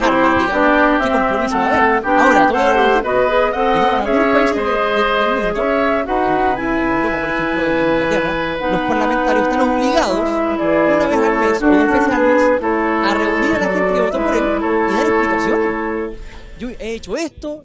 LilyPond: <<
  \new Staff \with { instrumentName = "flute" } { \time 4/4 \tempo 4 = 119 c''4 d''4 e''4 fis''4 | g''4 fis''4 dis''4 fis''4 | e''4 dis''2 e''4 | fis''4 gis''2.~ |
gis''4 fis''2. | e''4 d''4 cis''4 a'4 | b'4 cis''2 d''4 | e''8 d''8 cis''2. | }
  \new Staff \with { instrumentName = "oboe" } { \time 4/4 g'2. a'4 | g'4 c''4 b'4 dis''4 | cis''4 c''2 cis''4 | b'1~ |
b'1~ | b'4 gis'4 a'4 fis'4 | gis'4 a'2. | b'4 a'2. | }
  \new Staff \with { instrumentName = "clarinet" } { \time 4/4 e'4 d'4 c'2 | d'4 a'8 g'8 fis'8 gis'8 a'4 | gis'1 | fis'4 e'2.~ |
e'4 dis'2. | e'2. d'4~ | d'4 e'2 fis'4 | e'1 | }
  \new Staff \with { instrumentName = "bassoon" } { \time 4/4 c'4 b4 c'4 a4 | b4 a4 b4 c'4 | cis'4 gis2 cis'4 | dis'4 e'2 e4~ |
e4 b2. | gis4 e4 a4 d'8 cis'8 | b4 a4 gis4 fis4 | gis4 a2. | }
>>